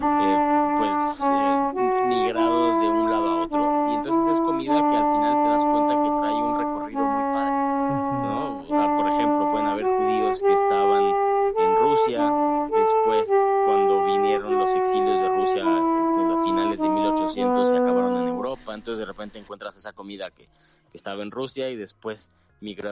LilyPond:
\new Staff \with { instrumentName = "saxophone" } { \time 4/4 \tempo 4 = 104 d'2 cis'4 fis'4 | e'2 d'4 e'4 | d'1 | cis'2. d'4~ |
d'4 fis'4 g'2 | a'4 d'4 a'4 g'4~ | g'4 fis'2 e'4~ | e'4 dis'4 b2 | }